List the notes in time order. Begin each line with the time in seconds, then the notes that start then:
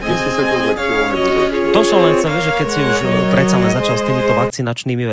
0.00 C4 G#4 D#5 G#5
0.75 C#4 C#5 F5
1.12 F#4 D#5
1.50 F4 G#4 C#5
1.88 C4
2.25 A#3 A#4 C#5 F5
2.64 G#3 F#5
3.02 F#3 D#5
3.75 G#3 G#4 C5